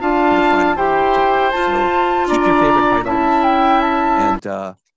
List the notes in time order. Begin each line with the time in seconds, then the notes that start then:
0.00 D4 F4 F5 A5
0.75 E4 G4 C5 G5
1.51 F4 A5
2.26 D4 D5 A#5
3.02 C#4 E4 E5 A5
3.42 G5
3.80 A5